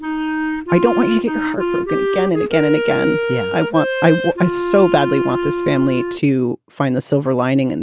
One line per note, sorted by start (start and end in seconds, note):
0.00 0.62 D#4
0.66 1.24 F4
1.24 1.55 D#4
1.56 1.85 F4
1.85 2.31 G4
2.32 2.47 G#4
2.49 3.73 A#4
3.73 4.34 C5
4.35 6.19 F4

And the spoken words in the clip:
i don't want you to get your heart broken again and again and again yeah. I want I, I so badly want this family to find the silver lining in